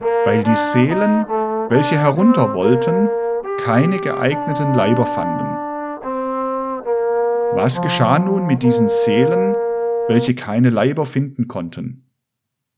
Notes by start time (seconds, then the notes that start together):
0.00 A#3
0.43 D4
0.90 D#4
1.27 A3
1.72 D4
2.16 C4
2.61 A#3
3.43 G4
4.29 D4
6.03 C4
6.83 A#3
7.73 F3
8.59 A#3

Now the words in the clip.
weil die Seelen, welche herunter wollten, keine geeigneten Leiber fanden. Was geschah nun mit diesen Seelen, welche keine Leiber finden konnten?